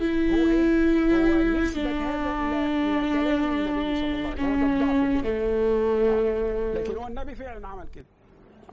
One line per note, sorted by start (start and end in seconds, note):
0.00 1.74 E4
1.74 4.35 D4
4.37 5.23 C#4
5.23 6.97 A3